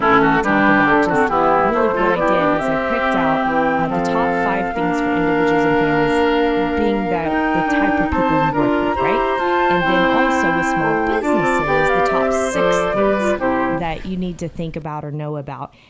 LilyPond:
<<
  \new Staff \with { instrumentName = "flute" } { \time 4/4 \tempo 4 = 139 a'4 b'4 a'4 g'4 | c''4 d''4 e''2 | g''4 f''2.~ | f''1~ |
f''8. g''2 a''4 ais''16~ | ais''4.~ ais''16 a''4 g''4~ g''16~ | g''2 a''4 g''8 f''8 | e''4 d''2 c''4 | }
  \new Staff \with { instrumentName = "oboe" } { \time 4/4 e'8 fis'8 g'4. fis'8 e'4~ | e'8 a'8 g'2.~ | g'4 a'2 ais'4~ | ais'1~ |
ais'2~ ais'8. c''4 ais'16~ | ais'8. c''2.~ c''16~ | c''2 d''2~ | d''8 c''4. b'4 g'4 | }
  \new Staff \with { instrumentName = "clarinet" } { \time 4/4 cis'4 d'4. c'8 b4 | a8 f'8 e'8 d'8 c'2~ | c'2. d'4~ | d'1~ |
d'8. dis'2. f'16~ | f'8. g'4 f'4 e'4~ e'16~ | e'2 f'4 g'4~ | g'4 a'4 g'8 f'8 e'4 | }
  \new Staff \with { instrumentName = "bassoon" } { \time 4/4 a4 g4 d4 e4 | a4 b4 c'2 | e4 f2 ais4~ | ais1~ |
ais8. dis'4 d'4 c'4 d'16~ | d'8. e'4 f'4 c'4~ c'16~ | c'4 a4 d'8 c'8 b4 | c'4 f4 g4 c4 | }
>>